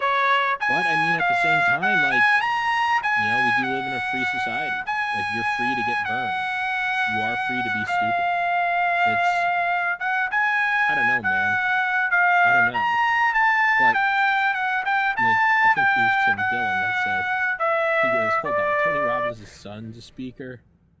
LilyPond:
\new Staff \with { instrumentName = "trumpet" } { \time 4/4 \tempo 4 = 99 cis''4 gis''4 f''4 fis''8 gis''8 | ais''4 gis''4 fis''2 | gis''2 fis''2~ | fis''4 f''2.~ |
f''8 fis''8 gis''4. fis''4. | f''4 ais''4 a''4 g''4 | fis''8 g''8 a''4 g''4 fis''4~ | fis''4 e''4. d''4. | }